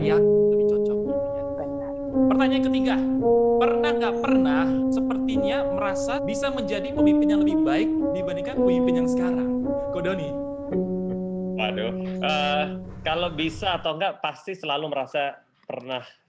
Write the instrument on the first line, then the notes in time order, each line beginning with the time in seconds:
tuba
0.00 G#3
1.05 C#4
2.13 C4
3.21 A#3
4.26 C4
5.34 C#4
6.95 D4
7.48 D#4
8.00 C#4
8.56 B3
9.64 C#4
10.71 F#3